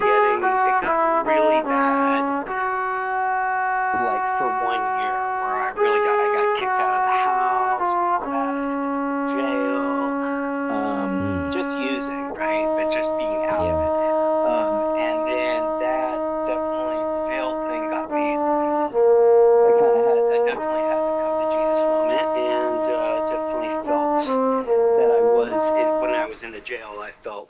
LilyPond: \new Staff \with { instrumentName = "trombone" } { \time 4/4 \tempo 4 = 73 gis'8 fis'8 e'8 dis'8 cis'4 fis'4~ | fis'2. gis'4 | fis'4. f'8 cis'2~ | cis'2. dis'4~ |
dis'1~ | dis'2 d'4 ais4~ | ais4 dis'2.~ | dis'4 d'8 c'8 ais4 dis'4 | }